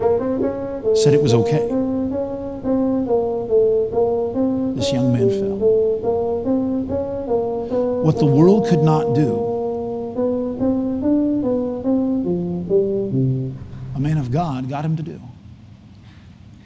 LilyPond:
\new Staff \with { instrumentName = "tuba" } { \time 4/4 \tempo 4 = 142 ais8 c'8 cis'4 a4 ais4 | c'4 cis'4~ cis'16 c'4 ais8.~ | ais16 a4 ais4 c'4 cis'8.~ | cis'16 g4 a4 ais4 c'8.~ |
c'16 cis'4 ais4 b4 ais8.~ | ais1 | b4 c'4 d'4 b4 | c'4 f4 g4 c4 | }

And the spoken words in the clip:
said it was okay, this young man fell. What the world could not do, a man of God got him to do.